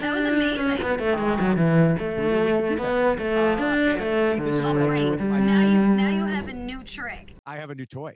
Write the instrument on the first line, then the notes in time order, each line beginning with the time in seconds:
cello
0.00 D4
0.57 C#4
0.82 B3
0.99 A3
1.18 G#3
1.40 F#3
1.56 E3
1.99 A3
2.77 B3
3.18 A3
3.58 D4
3.99 A3
4.37 D3
5.19 G3